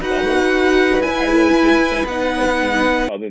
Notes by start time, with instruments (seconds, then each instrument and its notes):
0.00 cello D#4, viola F#4, violin B4 F#5
1.00 cello E4, viola E4, violin G#5
2.04 cello B3, viola D#4, violin F#5